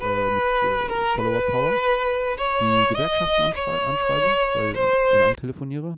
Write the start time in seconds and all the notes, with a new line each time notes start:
0.00 B4
0.88 A#4
1.18 B4
2.37 C#5
2.94 D#5
3.55 C#5
4.74 C5